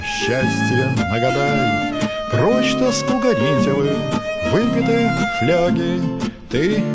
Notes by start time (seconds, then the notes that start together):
0.00 G#5
0.97 F5
1.92 D#5
2.85 C#5
3.84 D#5
4.80 F5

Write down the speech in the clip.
счастье нагадай. Прочь тоску вы, выпитые фляги. Ты,